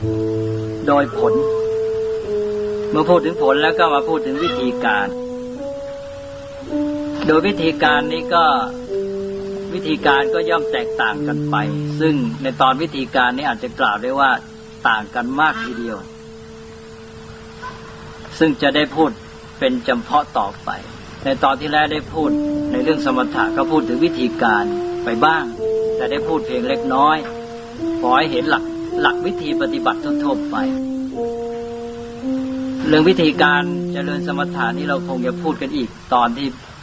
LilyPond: \new Staff \with { instrumentName = "tuba" } { \time 4/4 \tempo 4 = 54 a,4 a4 gis4 a4 | b4 cis'4 d'4 b4 | g4 a4 d4 a4~ | a1~ |
a1 | d'4 e'4 f'4 a4 | ais4 e'4 f'8 e'8 d'8 c'8 | ais4 c'4 f2 | }